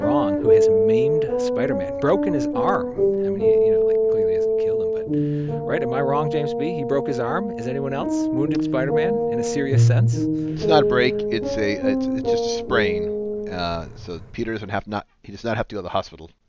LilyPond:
\new Staff \with { instrumentName = "tuba" } { \time 4/4 \tempo 4 = 142 d'4 a2 b4 | cis'4 d'4 b4 g4 | a1 | d4 ais2.~ |
ais2. dis'4 | dis4 ais2 ais,4 | dis4 gis2 cis'4 | c'4 ais4 gis2 | }